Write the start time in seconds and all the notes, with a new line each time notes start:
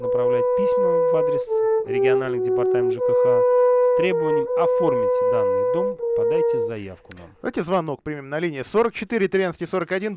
0.00 B4
1.47 A4
1.85 G4
2.23 F#4
2.97 B4
4.09 A#4
4.46 B4
5.99 A#4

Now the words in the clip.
направлять письма в адрес региональных департаментов ЖКХ с требованием оформите данный дом, подайте заявку нам. Давайте звонок примем на линии 44 13 41.